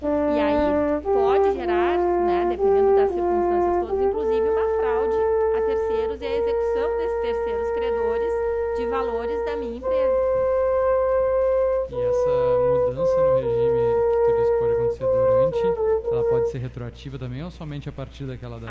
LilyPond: \new Staff \with { instrumentName = "horn" } { \time 4/4 \tempo 4 = 116 d'2 g'4 f'4~ | f'4 g'4 f'4. g'8 | a'1 | ais'1~ |
ais'2. c''4~ | c''2. b'4~ | b'4 c''4 ais'2~ | ais'4 c''4 ais'8 a'8 ais'4 | }